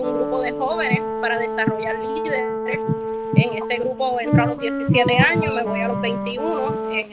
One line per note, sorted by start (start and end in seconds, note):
0.00 0.67 D3
0.67 4.20 A3
4.23 4.56 D4
4.56 4.91 C#4
4.91 5.26 B3
5.27 5.63 A3
5.63 6.34 G3
6.35 7.03 A3